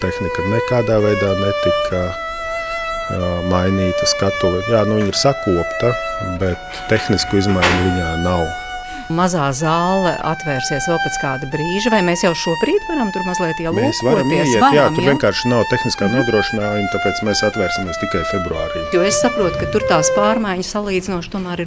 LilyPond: \new Staff \with { instrumentName = "violin" } { \time 4/4 \tempo 4 = 94 b'4. cis''8 d''4 e''4~ | e''4 d''2. | e''2 fis''2~ | fis''2. a''4 |
g''2 a''4 ais''4 | a''4. ais''2~ ais''8 | a''4 g''4 f''4 g''8 f''8 | e''4 d''2 c''4 | }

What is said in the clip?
tehnika nekādā veidā netika mainīta. Skatuve, jā, nu ir sakopta, bet tehnisku izmaiņu viņā nav mazā zāle atvērsies vēl pēc kāda brīža, vai mēs jau šobrīd varam tur mazliet ielūkoties? Mēs varam ieiet, varam, jā, tur jā? vienkārši nav tehniskā mm -hmm. nodrošinājuma, tāpēc mēs atvērsimies tikai februārī. Jo es saprotu, ka tur tās pārmaiņas salīdzinoši tomēr